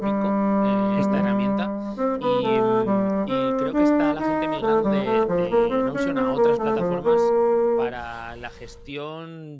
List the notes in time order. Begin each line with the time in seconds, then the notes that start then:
0.00 G3
1.96 C4
2.20 B3
2.42 A3
2.84 G3
3.27 C4
3.71 D4
4.18 D#4
4.60 A3
4.83 G3
5.04 A3
5.27 F3
5.50 A#3
5.68 C4
5.93 C#4
6.14 C4
6.35 A#3
6.57 A3
6.78 F3
7.03 A#3